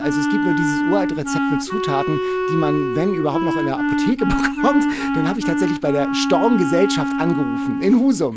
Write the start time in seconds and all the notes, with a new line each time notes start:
0.00 D4
1.22 C#4
1.67 F#4
3.30 E4
3.72 D4
4.14 C#4
4.54 D4
4.95 C#4
5.38 D4
5.81 C#4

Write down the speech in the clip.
Also es gibt nur dieses uralte Rezept mit Zutaten, die man, wenn überhaupt, noch in der Apotheke bekommt. Dann habe ich tatsächlich tatsächlich bei der Stormgesellschaft angerufen in Husum.